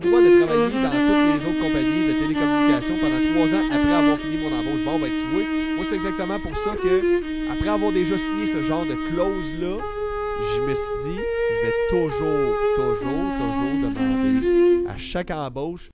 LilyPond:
\new Staff \with { instrumentName = "viola" } { \time 4/4 \tempo 4 = 129 f'4 ais8 c'8 d'4 dis'4~ | dis'4 d'4 dis'2 | d'4 dis'2.~ | dis'2 gis'8 fis'8 f'8 dis'8~ |
dis'1~ | dis'4 gis'2. | ais'2 gis'2 | cis'2 c'4 f'4 | }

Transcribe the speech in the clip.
droit de travailler dans toutes les autres compagnies de télécommunications pendant trois ans après avoir fini mon embauche. Bon, ben, tu vois, moi, c'est exactement pour ça que, après avoir déjà signé ce genre de clause-là, je me suis dit Je vais toujours, toujours, toujours demander à chaque embauche.